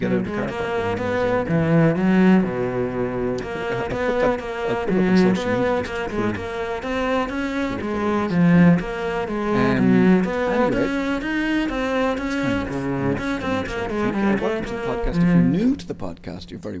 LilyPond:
\new Staff \with { instrumentName = "cello" } { \time 4/4 \tempo 4 = 123 fis8 gis8 ais4 b4 e4 | fis4 b,2 ais4 | b4 ais4 fis4 b4 | ais8 gis8 ais4 c'4 cis'4 |
gis4 f4 ais4 gis4 | fis4 b4 cis'4 dis'4 | c'4 cis'4 cis4 cis'8 c'8 | ais8 gis8 g8 a8 ais4 f4 | }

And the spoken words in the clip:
get out of a car park with one of those yellow things, I feel like I, I'll put that. I'll put it up on social media just to prove, prove that it is a thing. Um. Anyway, that's kind of enough of an intro, I think. Uh, welcome to the podcast. If you're new to the podcast, you're very